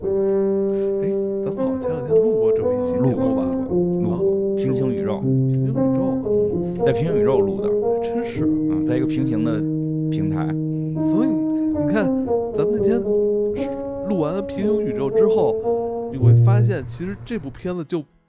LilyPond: \new Staff \with { instrumentName = "tuba" } { \time 4/4 \tempo 4 = 115 g2. c'8 b8 | a4 b4 c'4 f4 | g2 c4 c'4 | gis8 f8 ais8 gis8 g8 gis8 ais4 |
dis1~ | dis4 dis'4. d'8 c'8 ais8 | gis8 g8 gis4 cis'2 | gis4 a4 ais4 ais,4 | }